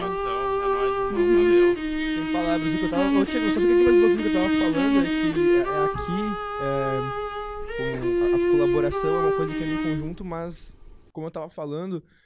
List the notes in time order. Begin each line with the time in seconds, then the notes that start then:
0.00 G4
1.15 F4
1.75 D#4
2.93 C#4
3.27 D#4
3.56 F4
4.18 D#4
4.73 C#4
5.03 D#4
5.35 F4
5.65 G4
5.94 G#4
7.68 A#4
8.02 F4
8.91 G4
9.48 D#4